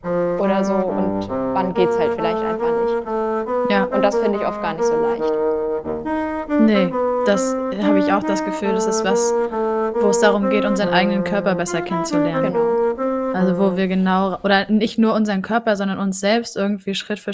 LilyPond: \new Staff \with { instrumentName = "bassoon" } { \time 4/4 \tempo 4 = 139 f4 g4 g,4 c4 | ais4 a4 ais4 a4 | b4 c'8 ais8 gis4 ais4 | dis4. dis,8 dis'4 d'8 c'8 |
b4 c'4 d'4 dis'4 | a4 ais4 a4 ais4 | c'4 f2 f'8 e'8 | d'8 c'8 ais4 c'4 f4 | }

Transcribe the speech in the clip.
oder so und wann geht's halt vielleicht einfach nicht. Ja. Und das finde ich oft gar nicht so leicht. Nee, das habe ich auch das Gefühl, das ist was, wo es darum geht, unseren eigenen Körper besser kennenzulernen. Genau. Also wo wir genau, oder nicht nur unseren Körper, sondern uns selbst irgendwie Schritt für